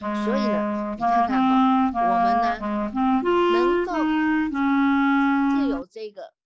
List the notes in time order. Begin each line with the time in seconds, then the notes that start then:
0.01 G#3
0.98 A#3
1.28 C4
1.92 A#3
2.57 G#3
2.92 C4
3.22 F4
3.90 D#4
4.50 C#4